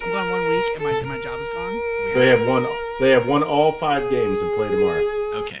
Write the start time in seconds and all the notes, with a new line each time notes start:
0.00 A#4
0.79 A4
1.04 A#4
3.95 G#4